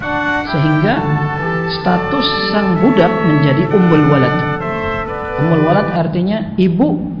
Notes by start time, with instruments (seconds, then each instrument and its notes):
0.00 double bass D4, trombone D4, oboe F#4, trumpet F#5
0.45 trombone E4, oboe G4, trumpet G5
0.92 double bass D3, trombone F#4, oboe A4, trumpet A5
1.37 double bass E3, trombone G4
1.84 double bass F#3, trombone A4, oboe D5
2.31 double bass G3
2.75 double bass A3, oboe C#5, trumpet E5
3.69 double bass D4, oboe D5, trumpet F#5
4.59 double bass A3, oboe C5, trumpet E5
5.06 double bass B3, oboe B4, trumpet D5
5.53 trombone G4